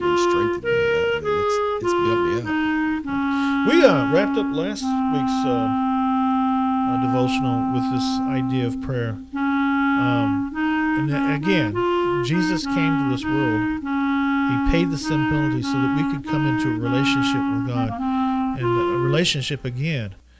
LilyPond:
\new Staff \with { instrumentName = "clarinet" } { \time 4/4 \tempo 4 = 100 f'4 ais'4 gis'4 f'4 | dis'4 cis'2. | c'1~ | c'2.~ c'8 cis'8~ |
cis'4. dis'4 cis'8 dis'8 f'8~ | f'8 dis'8 cis'4 dis'4 cis'4~ | cis'4 dis'4 cis'4 dis'4 | cis'4. c'16 ais16 c'4 f'4 | }